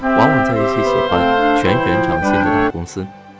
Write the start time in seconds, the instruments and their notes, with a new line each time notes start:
0.00 clarinet C4, bassoon C4, oboe G4, flute E5
0.54 clarinet G4, oboe C5
0.82 bassoon B3
1.08 bassoon A3, clarinet C4, flute F5
1.37 clarinet D4
1.60 bassoon E3, clarinet E4, flute G5
1.91 bassoon F3
2.20 bassoon G3, clarinet D4, oboe B4
2.44 bassoon A3, oboe C#5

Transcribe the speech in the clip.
往往在一些喜欢全员涨薪的大公司，